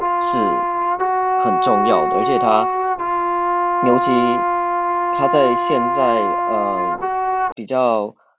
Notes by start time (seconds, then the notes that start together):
0.00 F4
0.99 F#4
2.99 F4
7.00 F#4